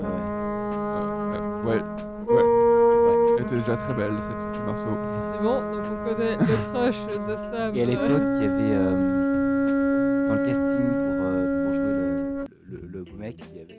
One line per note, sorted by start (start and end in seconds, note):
0.00 2.26 G#3
2.26 3.39 A#3
3.39 7.92 G#3
7.93 12.46 C#4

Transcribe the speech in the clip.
Ouais, ouais. Ouais, ouais. Elle était déjà très belle, cette Sophie Marceau. C'est bon, donc on connaît le crush de Sam. Et à euh, l'époque, il y avait euh, dans le casting pour, euh, pour jouer le, le, le- le mec, il y, avait,